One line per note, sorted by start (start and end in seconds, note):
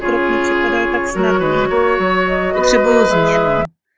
0.00 1.12 C#3
0.00 1.12 F4
0.00 1.13 G#4
0.00 2.25 C#5
1.12 1.40 F#3
1.12 3.08 F#4
1.12 1.39 A#4
1.39 1.68 G#3
1.39 1.67 B4
1.69 1.98 A#3
1.69 2.54 C#5
1.98 2.54 F#3
2.27 3.10 D#5
2.54 2.83 B3
2.54 3.65 B4
2.83 3.08 A#3
3.08 3.64 G#3
3.08 3.64 G#4
3.08 3.65 E5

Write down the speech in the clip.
krok mi připadal tak snadný. Potřebuju změnu.